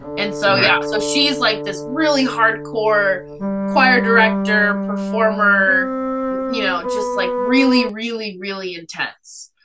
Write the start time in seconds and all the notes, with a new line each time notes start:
0.00 D3
3.39 G3
5.64 C4
6.82 B3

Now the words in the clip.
And so Right. yeah, so she's like this really hardcore choir director, performer, you know, just like really, really, really intense.